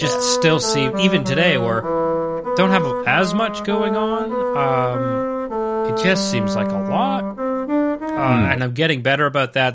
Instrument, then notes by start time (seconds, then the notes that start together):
bassoon
0.00 B3
0.61 A3
0.91 G3
1.23 F#3
1.81 E3
2.43 B3
3.05 G#3
3.67 A3
4.28 B3
4.91 C4
5.49 A3
6.11 G3
7.36 C4
7.67 D4
8.00 D#4